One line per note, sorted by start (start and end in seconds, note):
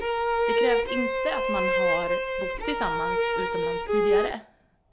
0.00 0.86 A#4
0.86 2.58 C5
2.60 3.86 A#4
3.86 4.29 G#4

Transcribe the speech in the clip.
Det krävs inte att man har bott tillsammans utomlands tidigare.